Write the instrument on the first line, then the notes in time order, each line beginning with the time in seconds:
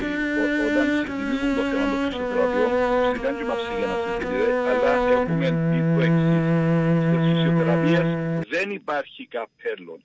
cello
0.00 D4
1.07 C#4
2.11 B3
3.15 A#3
4.22 B3
5.26 E3